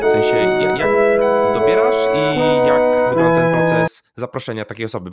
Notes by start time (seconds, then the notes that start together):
0.00 A3 D#4 F#4 F#5
0.39 F#3
0.78 G#3 E4 B4 E5
1.21 F#5
1.57 A3 C#5
2.34 B3 D#4 B4
3.13 E3 E4 G#5
3.53 D#4